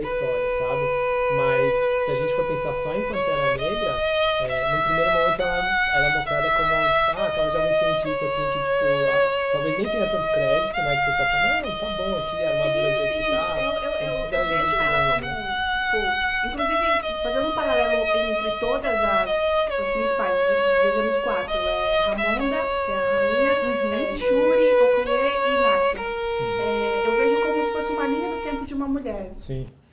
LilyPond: \new Staff \with { instrumentName = "violin" } { \time 4/4 \tempo 4 = 67 b'2.~ b'8 cis''8 | dis''4 e''4 fis''4 e''4 | dis''4 cis''2 dis''4 | f''4 dis''2. |
e''4 fis''4. e''8 dis''4~ | dis''4 e''8 dis''8 cis''2 | dis''8. e''16 cis''2 b'4 | cis''4 ais'2. | }